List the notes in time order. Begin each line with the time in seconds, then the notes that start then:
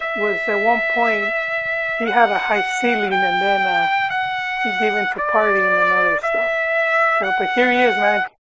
0.00 E5
2.05 F#5
3.10 G5
4.10 F#5
5.17 D5
6.22 E5
7.23 F#5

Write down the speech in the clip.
was at one point he had a high ceiling and then uh he gave into partying and other stuff. So but here he is, man.